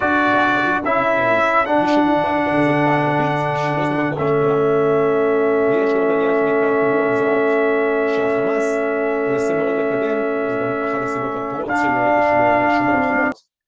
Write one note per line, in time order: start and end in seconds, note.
0.00 0.84 D4
0.00 0.83 F#4
0.00 13.32 A4
0.00 0.82 D5
0.84 1.67 C#4
0.84 1.65 E4
0.84 1.65 E5
1.65 4.15 D4
1.65 2.50 D4
1.65 4.15 F#5
2.50 4.17 D3
4.17 11.66 A3
4.17 11.67 C#4
4.17 11.67 E5
11.66 12.91 D4
11.66 13.32 D4
11.66 13.32 F5
12.92 13.32 C4